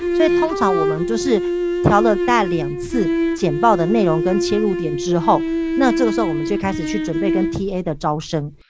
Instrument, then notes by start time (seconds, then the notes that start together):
viola
0.00 F4
0.49 G4
0.96 F4
2.90 E4
3.39 F4
5.19 E4
6.64 D#4
7.12 E4